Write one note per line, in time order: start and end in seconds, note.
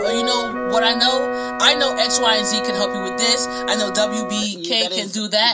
0.00 0.50 A#3
0.00 4.45 F#4
0.00 0.49 C#5
0.00 0.52 F#5
0.50 4.44 B3
0.50 4.45 B4
0.50 4.45 D#5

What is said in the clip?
Or you know what I know? I know X, Y, and Z can help you with this. I know WBK yeah, can is, do that.